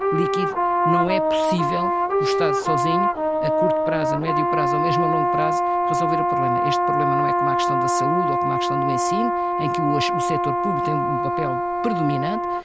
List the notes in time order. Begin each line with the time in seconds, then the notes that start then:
0.00 G4
0.55 F4
1.06 D#4
1.57 F4
2.09 G4
2.64 F4
3.15 D#4
4.22 F4